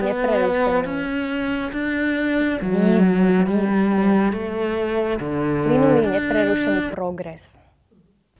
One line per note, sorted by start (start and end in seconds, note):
0.00 0.85 B3
0.85 1.72 C#4
1.72 2.59 D4
2.61 3.46 F#3
3.46 4.32 G3
4.32 5.19 A3
5.19 6.03 D3
6.03 6.90 D4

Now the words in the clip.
neprerušený vý, vý, mm, plynulý, neprerušený progres.